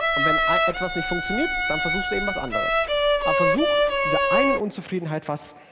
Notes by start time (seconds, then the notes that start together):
0.00 E5
0.73 F#5
2.51 E5
2.87 D5
3.21 C#5
3.57 D5
3.89 C#5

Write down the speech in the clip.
Und wenn etwas nicht funktioniert, dann versuchst du eben was anderes. Aber versuch, dieser einen Unzufriedenheit was